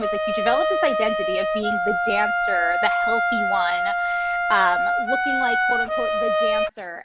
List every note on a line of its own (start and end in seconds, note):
0.00 1.62 D#5
1.62 5.05 F5
5.05 5.86 F#5
5.87 6.68 D#5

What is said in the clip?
Was like you develop this identity of being the dancer, the healthy one, um, looking like quote unquote the dancer.